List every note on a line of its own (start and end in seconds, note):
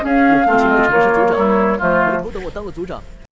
0.00 0.44 C#4
0.00 0.45 C#4
0.00 0.47 G#4
0.00 0.68 F5
0.45 0.89 A3
0.45 0.90 C4
0.45 1.35 F4
0.68 0.90 D#5
0.90 1.78 A#3
0.90 1.35 A#3
0.90 1.80 C#5
1.35 1.79 G3
1.35 1.78 E4
1.78 2.25 F3
1.78 2.23 A3
1.78 2.22 F4
1.78 2.24 C5